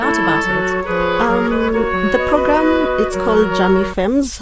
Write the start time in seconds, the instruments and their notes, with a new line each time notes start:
0.00 bassoon A3, clarinet E4, oboe A4, flute C#5
0.22 bassoon G#3
0.43 bassoon F#3, clarinet F#4
0.84 bassoon F3, clarinet G#4, oboe B4
1.27 bassoon F#3, oboe A#4
1.49 bassoon G#3, oboe B4
1.72 bassoon A#3, clarinet F#4, oboe C#5
1.92 bassoon F#3
2.11 bassoon B3, flute D#5
2.36 oboe B4
3.10 bassoon F#3, oboe A#4, flute C#5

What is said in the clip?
out about it. Um, the program it's called Jamii Femmes